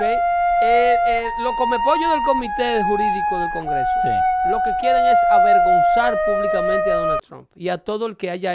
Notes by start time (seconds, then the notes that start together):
0.00 F5
1.22 A#5
2.42 G#5
3.63 F#5
4.81 F5
6.01 D#5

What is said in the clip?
Eh, eh, los comepollos del Comité Jurídico del Congreso Sí. lo que quieren es avergonzar públicamente a Donald Trump y a todo el que haya